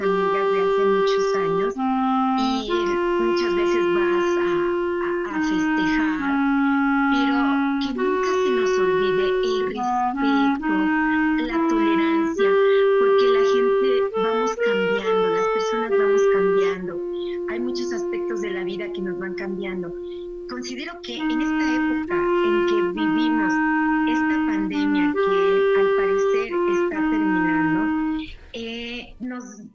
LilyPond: \new Staff \with { instrumentName = "clarinet" } { \time 4/4 \tempo 4 = 68 g'2 c'4 f'4~ | f'2 dis'4 cis'4~ | cis'4 fis'2 b8 cis'8 | dis'4 e'4 g'2 |
a'8 ais'8 a'4 g'4 f'4~ | f'1 | dis'4 f'4 dis'2 | d'8 g'4. f'8 dis'4. | }